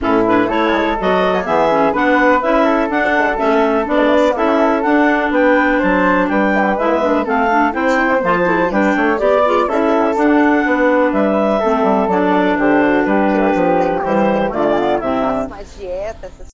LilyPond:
<<
  \new Staff \with { instrumentName = "clarinet" } { \time 4/4 \tempo 4 = 124 a'8 b'8 cis''4 dis''4 e''4 | fis''4 e''4 fis''4 e''4 | d''4 e''4 fis''4 g''4 | a''4 g''4 e''4 f''4 |
g''4 a''4 g''4 d''4 | e''4 fis''2 e''4~ | e''4 d''4 c''4 b'4~ | b'4 c''4 d''4 e''4 | }
  \new Staff \with { instrumentName = "flute" } { \time 4/4 e'4 a'2 gis'4 | b'4. a'2~ a'8~ | a'8 b'8 a'2 b'4 | c''4 b'2 a'4 |
c''2 b'8 cis''8 d''4 | a'2 b'2 | a'2 g'8 fis'8 g'4~ | g'2 f'4 e'8 d'8 | }
  \new Staff \with { instrumentName = "clarinet" } { \time 4/4 cis'8 d'8 e'4 fis'4 b8 cis'8 | d'4 e'4 d'4 cis'4 | d'4 e'4 d'2~ | d'2 e'8 d'8 c'8 d'8 |
e'4 f'8 e'8 d'4 g'8 f'8 | e'4 d'2. | c'4 d'2.~ | d'4 g4 a8 b8 c'4 | }
  \new Staff \with { instrumentName = "bassoon" } { \time 4/4 a,4 a8 gis8 fis4 e4 | b4 cis'4 d'4 a4 | b4 cis'4 d'4 b4 | fis4 g4 gis4 a4 |
c'4 f4 g8 a8 b4 | cis'4 d'4 b4 g4 | a8 g8 fis4 d4 g4 | f4 e4 d4 c4 | }
>>